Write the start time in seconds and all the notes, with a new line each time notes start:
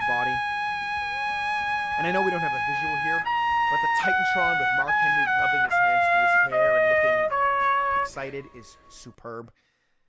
0.00 G#5
3.25 A#5
4.02 F#5
4.86 G#5
5.26 F#5
5.70 F5
6.51 D#5
7.30 C#5